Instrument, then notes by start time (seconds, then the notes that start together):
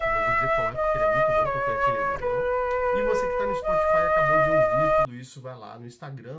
flute
0.00 E5
0.74 D#5
1.45 C#5
2.20 B4
3.62 D#5